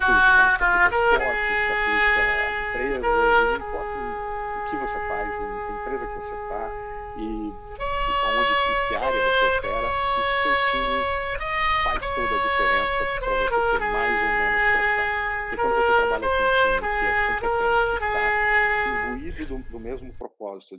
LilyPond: \new Staff \with { instrumentName = "oboe" } { \time 4/4 \tempo 4 = 100 fis'4 f'8 ais'8 gis'2~ | gis'4 ais'4 gis'2~ | gis'1~ | gis'4 cis''2 c''4 |
cis''2. dis''4 | cis''2 c''8 ais'8 gis'4~ | gis'2 ais'4 c''4 | gis'4 ais'4 gis'2 | }